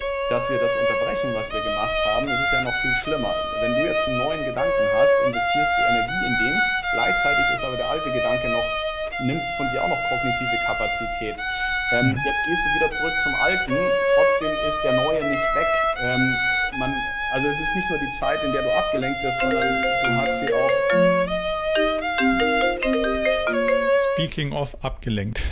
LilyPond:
\new Staff \with { instrumentName = "violin" } { \time 4/4 \tempo 4 = 79 cis''2 dis''4 f''8 fis''8 | dis''2 cis''4 f''4 | fis''4 f''4 dis''2 | f''2. fis''4 |
gis''4 fis''4 cis''4 dis''4 | e''4 fis''4 gis''2 | dis''4 f''2 cis''4 | dis''4 f''4 dis''4 cis''4 | }